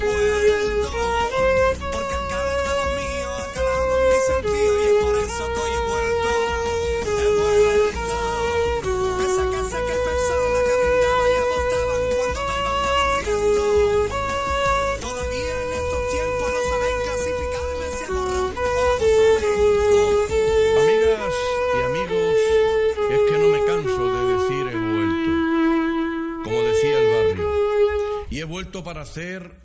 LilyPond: \new Staff \with { instrumentName = "violin" } { \time 4/4 \tempo 4 = 68 gis'4 ais'8 c''8 cis''2 | c''4 gis'4 ais'2 | gis'4 ais'4 fis'4 b'4~ | b'2 cis''4 gis'4 |
cis''4 b'2.~ | b'8 fis'8 b'8 a'8 gis'4 a'4 | b'4 a'4 gis'4 fis'4 | e'2 a'4 gis'4 | }